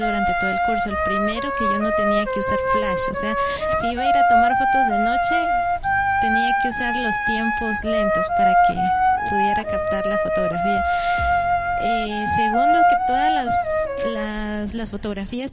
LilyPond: \new Staff \with { instrumentName = "flute" } { \time 4/4 \tempo 4 = 134 f''2 dis''4 cis''4 | dis''4 c''2 cis''4 | dis''8 f''16 fis''16 f''4 g''4 f''4~ | f''4 g''2 gis''4~ |
gis''4. dis''4 f''4 fis''8~ | fis''8 gis''4 dis''2 f''8~ | f''2. gis''4 | f''4 fis''4 f''8 dis''8 cis''4 | }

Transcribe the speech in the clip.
durante todo el curso. El primero que yo no tenía que usar flash, o sea, si iba a ir a tomar fotos de noche, tenía que usar los tiempos lentos para que pudiera captar la fotografía. Eh, segundo, que todas las, las, las, fotografías